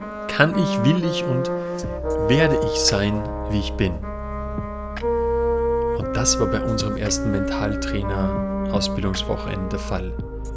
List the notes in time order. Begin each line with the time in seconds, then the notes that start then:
0.00 G#3
0.50 G3
1.00 F3
2.02 D#3
3.00 G#2
4.00 G#3
5.00 A#3
6.00 C4
7.02 C#4
8.00 G3
9.00 G#3